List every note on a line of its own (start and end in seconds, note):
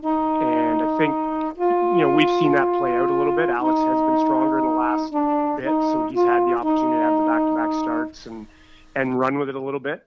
0.00 1.53 D#4
1.54 3.57 F4
3.57 5.09 D#4
5.09 5.60 D4
5.61 6.12 D#4
6.12 6.60 F4
6.60 8.12 D#4